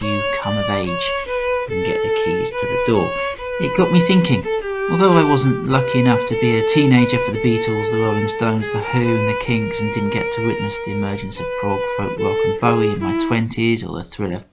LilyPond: \new Staff \with { instrumentName = "violin" } { \time 4/4 \tempo 4 = 143 cis''4 d''4 cis''4 b'4 | a'2 b'4 cis''4 | b'2~ b'8 a'8 g'4~ | g'4. b'4. a'4~ |
a'8 b'4 a'2~ a'8~ | a'8 gis'8 ais'8 b'4 ais'4.~ | ais'2. b'4~ | b'4 a'4 gis'4 e'4 | }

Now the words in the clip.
you come of age and get the keys to the door. It got me thinking. Although I wasn't lucky enough to be a teenager for the Beatles, the Rolling Stones, the Who, and the Kinks, and didn't get to witness the emergence of prog, folk rock, and Bowie in my 20s, or the thrill of